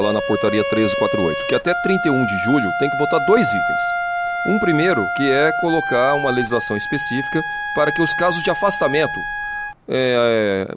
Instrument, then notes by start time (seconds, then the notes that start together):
clarinet
0.00 C#5
1.64 F5
5.66 G5
6.49 G#5